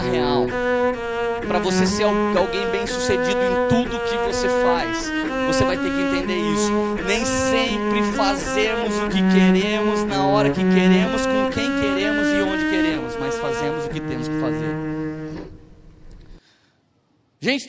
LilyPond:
\new Staff \with { instrumentName = "cello" } { \time 4/4 \tempo 4 = 125 b,4 b4 ais4 gis8 fis8 | gis4 ais4 b2 | ais4 b4 e'8 dis'8 c'4 | cis'4 gis4. ais8 c'4 |
gis4 cis'8 c'8 ais8 gis8 fis4 | gis4 cis4 fis4 c'4 | cis'4 d'4 dis'4 ais4~ | ais4 dis2. | }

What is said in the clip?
real. Para você ser alguém bem sucedido em tudo que você faz, você vai ter que entender isso. Nem sempre fazemos o que queremos, na hora que queremos, com quem queremos e onde queremos, mas fazemos o que temos que fazer. Gente,